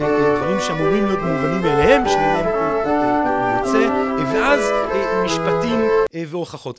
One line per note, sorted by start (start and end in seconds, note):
0.00 0.40 D4
0.00 0.79 F#4
0.00 0.42 A4
0.00 1.21 D5
0.40 0.79 B3
0.40 1.19 B4
0.79 1.20 G3
0.79 1.62 G4
1.19 1.61 C4
1.19 2.00 C5
1.19 1.61 E5
1.61 2.02 A3
1.61 2.02 A4
1.61 2.04 F#5
2.03 2.43 G3
2.03 2.44 D4
2.03 2.44 B4
2.03 2.34 G5
2.34 2.84 E5
2.43 2.83 A3
2.43 2.53 E4
2.43 3.25 A4
2.53 2.84 C#4
2.83 3.22 D4
2.83 3.65 D4
2.83 3.25 F#5
3.22 3.63 B3
3.22 4.27 G4
3.22 3.62 G5
3.62 4.45 C4
3.62 3.85 C4
3.62 4.43 E5
3.86 4.06 D4
4.06 6.07 E4
4.29 4.45 A4
4.45 4.85 G#3
4.45 4.85 B4
4.45 4.87 D5
4.85 5.25 A3
4.85 5.27 A4
4.85 5.28 C5
5.25 5.65 E3
5.25 5.67 G#4
5.25 5.68 B4
5.68 6.07 A3
5.68 6.07 A4
5.68 6.07 C5